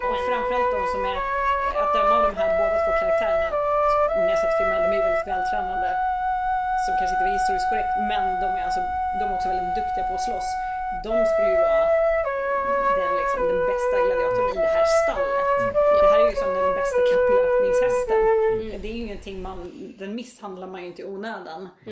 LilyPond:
\new Staff \with { instrumentName = "flute" } { \time 4/4 \tempo 4 = 103 b'2 cis''4 d''4 | e''2 d''4 e''4~ | e''4 fis''2.~ | fis''1~ |
fis''2. e''4~ | e''4 cis''2 b'4~ | b'4 e''4 cis''4 d''4 | cis''4 b'2 a'4 | }